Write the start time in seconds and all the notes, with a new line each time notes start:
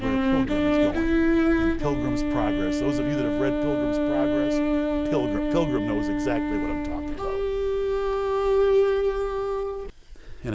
0.00 C4
0.48 D4
0.94 E4
1.79 D4
7.18 G4